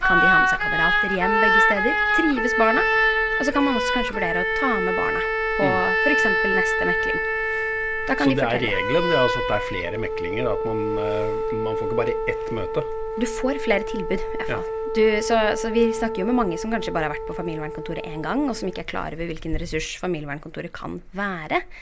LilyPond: \new Staff \with { instrumentName = "oboe" } { \time 4/4 \tempo 4 = 102 fis'4 gis'4 a'4 gis'4 | a'2 b'4 a'4~ | a'1~ | a'2~ a'8. b'4~ b'16~ |
b'8. a'2.~ a'16~ | a'1~ | a'1~ | a'1 | }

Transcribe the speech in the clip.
Kan de ha med seg kamerater hjem begge steder? Trives barna? Og så kan man også kanskje vurdere å ta med barna på mm. f.eks. neste mekling. så de det er regelen, det er altså at det er flere meklinger? At man, uh, man får ikke bare ett møte? Du får flere tilbud. i hvert fall. Ja. Du, så, så, vi snakker jo med mange som kanskje bare har vært på familievernkontoret én gang, og som ikke er klar over hvilken ressurs familievernkontoret kan være.